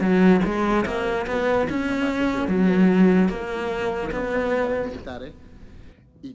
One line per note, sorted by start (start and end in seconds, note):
0.00 0.41 F#3
0.44 0.85 G#3
0.85 1.26 A#3
1.26 1.67 B3
1.69 2.47 C#4
2.47 3.28 F#3
3.28 4.09 A#3
4.11 4.92 B3